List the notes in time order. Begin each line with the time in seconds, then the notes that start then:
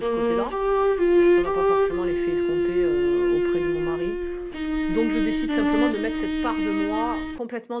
0.01 A#3
0.50 G4
0.98 F4
1.44 G4
1.90 F4
4.53 D#4
5.48 D4
5.93 D#4